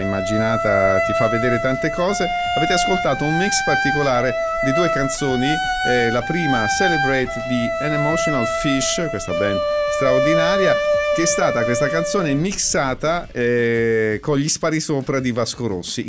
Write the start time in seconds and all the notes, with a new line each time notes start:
0.00 E5
2.06 F5
3.08 G5
4.14 E5
5.17 F#5
6.20 G5
7.26 E5
9.29 D5